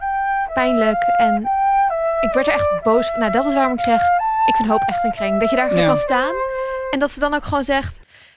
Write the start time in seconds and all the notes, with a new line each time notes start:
0.00 G5
0.48 E5
0.92 F5
1.43 G5
1.90 E5
2.33 D5
2.81 E5
3.76 F5
4.18 A5
4.68 G5
4.90 F5
5.16 E5
5.61 D5
6.07 C5